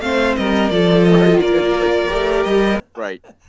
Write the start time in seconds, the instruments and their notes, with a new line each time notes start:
0.00 cello A3, viola C4, violin C5 F5
0.36 cello G3, violin A#4 D#5
0.69 cello F3, viola F4, violin A4 D5
1.03 violin D#5
1.37 cello A#3, violin A#4 D5
2.08 cello A3, viola G4
2.43 cello G3, violin D#5